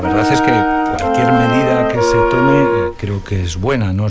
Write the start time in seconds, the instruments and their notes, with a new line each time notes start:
0.00 clarinet D#4, bassoon D#4, oboe A#4, flute F#5
0.97 bassoon A3, clarinet C4, oboe C5, flute F5
1.47 flute D#5
1.94 bassoon A#3, clarinet F4, oboe A#4, flute C#5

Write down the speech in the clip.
verdad es que cualquier medida que se tome eh, creo que es buena. No